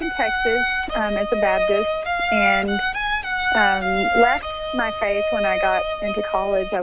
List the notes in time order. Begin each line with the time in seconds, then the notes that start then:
0.00 F#5
0.89 D#5
2.05 F5
2.67 F#5
2.94 G#5
3.23 F#5
3.81 F5
4.42 D#5